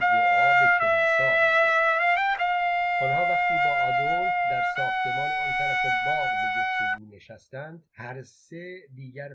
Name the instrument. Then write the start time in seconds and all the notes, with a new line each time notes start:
trumpet
0.00 F5
0.80 E5
2.00 F5
2.16 G5
2.38 F5
4.75 F#5